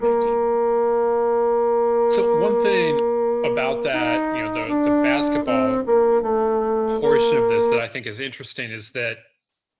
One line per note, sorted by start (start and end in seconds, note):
0.00 3.90 A#3
3.92 4.67 D#4
4.67 5.45 D4
5.45 5.84 C4
5.86 6.22 A#3
6.22 7.00 A3
7.02 7.80 A#3